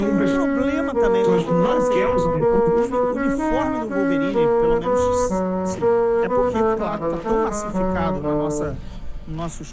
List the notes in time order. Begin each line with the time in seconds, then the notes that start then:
0.00 C#4
0.93 A#3
1.45 B3
2.39 A#3
2.89 B3
3.14 C#4
3.37 D#4
3.89 C#4
4.33 A#3
4.82 B3
5.29 F#3
5.80 A#3
6.27 B3
6.52 A3
6.77 G#3
6.99 E3
7.23 A3
7.48 G#3
7.72 F#3
8.21 D3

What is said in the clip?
um problema também. que o- não assim, quer usar uniforme. o uni- uniforme do Wolverine, pelo menos, assim, é porque, claro, tá tão massificado na nossa, nos nossos